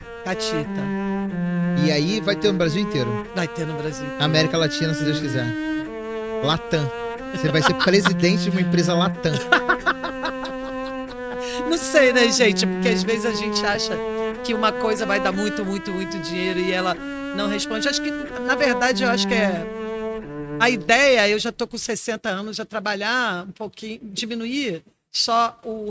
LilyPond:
\new Staff \with { instrumentName = "cello" } { \time 4/4 \tempo 4 = 92 ais8 a8 g4 f4 dis4 | gis4 ais4 c'4 d'4 | dis'4 a4 ais4 c'4 | f2 b4 c'4~ |
c'4 b4 c'4 fis4 | gis4 a4 b4 c'8 d'8 | e'2 cis'4 d'4 | b4 g4 a4 d4 | }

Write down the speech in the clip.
Catita. E aí vai ter no Brasil inteiro. Vai ter no Brasil. inteiro. América Latina, se Deus quiser. Latam. Você vai ser presidente de uma empresa Latam. Não sei, né, gente? Porque às vezes a gente acha que uma coisa vai dar muito, muito, muito dinheiro e ela não responde. Acho que, na verdade, eu acho que é. A ideia, eu já estou com 60 anos, já trabalhar um pouquinho, diminuir só o